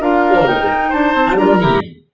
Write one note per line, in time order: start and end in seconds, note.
0.00 0.46 D4
0.00 0.44 F4
0.00 0.89 A#4
0.00 0.47 F5
0.44 1.36 D#4
0.44 0.92 D#4
0.44 0.92 G5
0.89 1.14 D4
0.89 1.35 C5
0.89 1.37 A5
1.14 1.36 C4
1.36 1.59 D4
1.36 1.60 F4
1.36 1.80 A#4
1.36 1.80 A#5
1.60 1.80 E4
1.60 1.80 G4